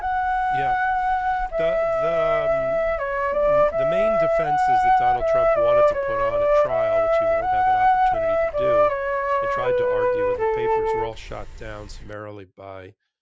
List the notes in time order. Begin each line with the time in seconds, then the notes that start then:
0.00 F#5
1.51 E5
2.98 C#5
3.32 D5
3.71 E5
4.44 F#5
5.19 E5
5.55 D5
5.93 C#5
6.30 D5
6.68 E5
7.41 F#5
8.13 E5
8.53 D5
8.89 C#5
9.63 B4
10.37 A4